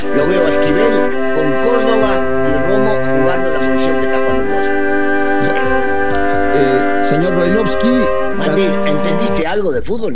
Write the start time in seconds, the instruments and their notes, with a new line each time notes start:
0.00 cello B3 D4, trumpet G4, flute D5
1.10 cello C4, flute E5
2.25 cello C3
3.36 cello C4
4.42 cello B3 D4, flute G5
5.55 cello C4
5.84 cello D4
6.11 flute F5
7.20 cello C4, flute D#5
8.31 cello G3 A#3, flute D5